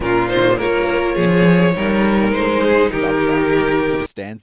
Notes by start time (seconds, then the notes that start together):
0.00 A#2 C#4 F4 A#4
0.28 D#4 C5
0.56 A#3 F4 A#4 C#5
1.14 F3 G#4
1.74 G3 D#4 A#4
2.31 G#3 C5
2.63 G#4
2.91 D#3 G4 A#4